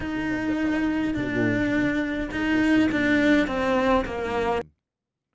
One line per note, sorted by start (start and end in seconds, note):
0.00 1.14 D#4
1.14 2.29 D4
2.31 2.88 D#4
2.92 3.47 D4
3.47 4.04 C4
4.05 4.62 A#3